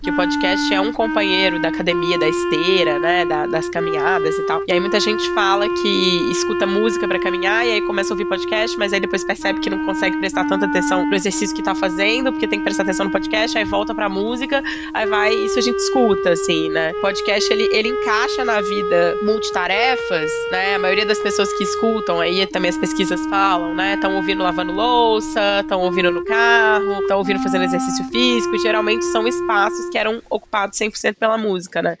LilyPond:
\new Staff \with { instrumentName = "clarinet" } { \time 4/4 \tempo 4 = 64 d'4 dis'4 f'2 | g'4 f'2.~ | f'2 dis'4 d'4 | dis'1 |
g'2 gis'8 g'8 gis'4~ | gis'4 ais'4 gis'2 | dis'2.~ dis'8 f'8 | g'4 c'4 f'2 | }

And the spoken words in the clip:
Que o podcast é um companheiro da academia, da esteira, né? Da, das caminhadas e tal. E aí muita gente fala que escuta música para caminhar e aí começa a ouvir podcast, mas aí depois percebe que não consegue prestar tanta atenção no exercício que tá fazendo, porque tem que prestar atenção no podcast, aí volta pra música, aí vai, isso a gente escuta, assim, né? Podcast, ele, ele encaixa na vida multitarefas, né? A maioria das pessoas que escutam, aí também as pesquisas falam, né? Estão ouvindo lavando louça, estão ouvindo no carro, estão ouvindo fazendo exercício físico, geralmente são espaços que eram ocupados 100% pela música, né?